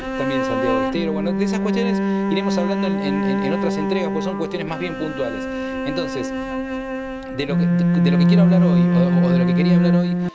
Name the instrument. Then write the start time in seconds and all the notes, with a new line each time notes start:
cello
0.00 C4
0.92 G3
4.69 C4
7.48 F3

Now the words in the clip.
También Santiago del Estero. Bueno, de esas cuestiones iremos hablando en, otras entregas, pues son cuestiones más bien puntuales. Entonces, de lo, que, de, lo que quiero hablar hoy, o, de lo que quería hablar hoy,